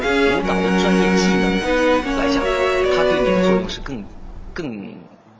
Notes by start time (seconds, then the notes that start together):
0.00 C#4 G#4 F5
0.41 F#3 A#4 F#5
1.61 B3 D#4 B4
2.02 A#3 C#4 C#5
2.42 F#4 E5
2.84 B3 D5
3.05 B4
3.24 F#3 C#5
3.43 A#4